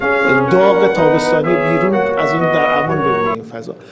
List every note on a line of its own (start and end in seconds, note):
0.00 0.23 C#4
0.00 0.95 C#4
0.00 0.48 G#4
0.00 0.45 F5
0.23 0.47 C4
0.47 0.98 A#3
0.47 0.92 A#4
0.47 1.42 F#5
0.92 1.43 D#4
0.92 1.40 B4
0.98 1.91 B3
1.42 1.92 G#4
1.42 2.39 C#5
1.42 1.90 E5
1.91 2.38 A#3
1.91 3.24 F#4
1.91 2.16 F#5
2.16 2.40 E5
2.38 2.86 B3
2.38 2.88 B4
2.38 2.88 D#5
2.87 3.35 F#3
2.87 3.35 A#4
2.87 3.35 C#5
3.25 3.35 E4